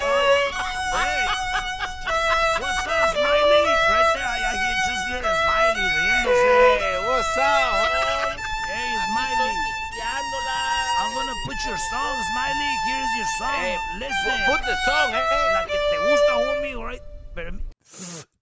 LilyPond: \new Staff \with { instrumentName = "violin" } { \time 4/4 \tempo 4 = 115 cis''4 fis''2. | e''4 fis''8 e''8 d''4 e''4 | fis''2 e''4 fis''4 | b'4 e''2. |
a''2. ais''4~ | ais''2 a''2~ | a''2. g''4 | fis''4 e''4 d''2 | }